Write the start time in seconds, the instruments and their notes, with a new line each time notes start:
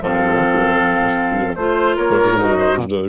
0.00 bassoon F3, clarinet C4, oboe A4, flute F5
1.55 bassoon A3, clarinet F4, flute C5, oboe C5
1.96 bassoon A#3, oboe A#4, flute C#5
2.36 bassoon D#4, clarinet F#4, flute D#5
2.58 oboe C5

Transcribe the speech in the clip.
par exemple. moi, je dis, moi, je demande, à, ah.